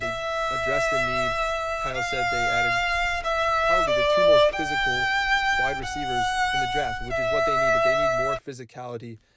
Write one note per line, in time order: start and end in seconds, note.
0.01 1.94 E5
1.94 3.23 F5
3.23 3.87 E5
3.87 4.52 D5
4.52 5.81 G5
5.82 7.09 F#5
7.09 8.38 E5